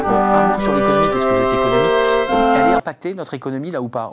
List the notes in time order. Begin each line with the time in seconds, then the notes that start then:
0.00 G3 B3 D4 G4
0.58 G4 B4 D5
1.10 C4 C5
1.17 E5
1.70 A#3
2.27 A3 C4 F5